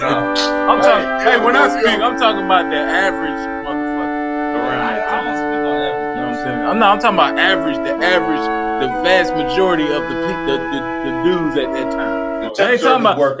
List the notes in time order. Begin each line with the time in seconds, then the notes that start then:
0.00 B3 D4 G4 D5
0.91 C4 E5
1.37 D4 F5
1.83 C#4 E4 A4 G5
3.62 D4 F#5
5.24 D3
6.15 D4
7.06 C#4 E4 E5
7.97 A3 C#5 F#5
8.87 B3 D#4 B4
9.76 E3 E4 G#5
10.69 E4
11.60 C#4 A#4 E5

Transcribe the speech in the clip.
Nah, I'm Hey, talking. you Hey, when I speak, I'm talking about the average motherfucker around I, that I don't speak on average. You know what I'm saying? I'm not. I'm talking about average. The average. The vast majority of the pe- the, the the dudes at that time. The I I ain't talking about worker.